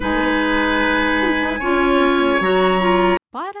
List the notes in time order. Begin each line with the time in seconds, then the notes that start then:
0.00 G#3 D#4 B4 G#5
1.59 C#4 F4 C#5
2.40 F#3 F#4 A#5
2.80 F4